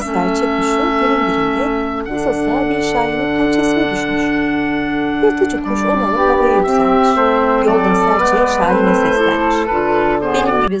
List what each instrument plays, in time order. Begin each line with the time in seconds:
0.00 bassoon A3, clarinet C#4, flute A4, oboe E5
2.04 bassoon D3, clarinet D4, oboe F#5
5.64 bassoon G3, oboe D5
6.14 bassoon B3, flute G4
6.62 bassoon C4, clarinet C4, oboe E5
7.15 bassoon A3, flute C5
7.66 bassoon F#3, flute A4, oboe D5
8.16 bassoon G#3, clarinet B3, flute B4
8.66 bassoon A3, clarinet C4, oboe C5
9.15 clarinet E4, flute A4
9.66 bassoon D3, clarinet F4, oboe B4
10.21 clarinet B3, flute G#4, oboe C5
10.46 flute F#4, oboe D5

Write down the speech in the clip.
serçe kuşu günün birinde nasılsa bir şahinin pençesine düşmüş. Yırtıcı kuş onu alıp havaya yükselmiş. Yolda serçe şahine seslenmiş. Benim gibi